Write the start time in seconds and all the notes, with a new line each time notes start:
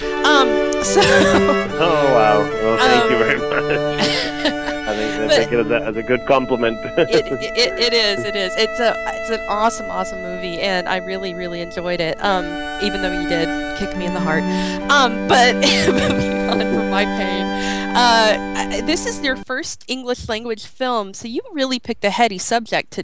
0.00 D4 F#4 A4 D5
0.83 G3 G4 B4
1.25 C#5 E5
1.69 D3 A4 D5 F#5
2.50 A3 E5
2.56 C#5
3.36 D3 D5 F#5
4.19 D4 A4
5.08 D3
5.91 A3 C#4 E5
12.23 D4 F#5
13.94 F#3 A5
14.79 G3 B4 G5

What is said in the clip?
Um, so. oh, wow. Well, thank um, you very much. I think I take it as a, as a good compliment. it, it, it is. It is. It's a it's an awesome, awesome movie, and I really, really enjoyed it. Um, even though you did kick me in the heart. Um, but moving on from my pain, uh, this is your first English language film, so you really picked a heady subject to,